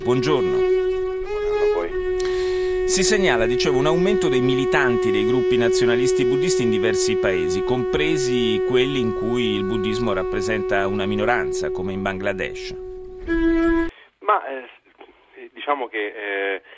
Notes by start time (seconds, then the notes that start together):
0.01 F#4
1.25 G#4
1.89 F#4
13.27 E4